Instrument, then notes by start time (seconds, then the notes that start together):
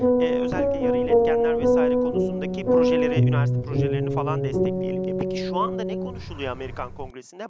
tuba
0.00 B3
0.55 C#4
0.81 B3
1.08 A#3
1.61 B3
2.13 F#3
2.66 B3
3.15 B2
3.73 C#3
4.53 F#3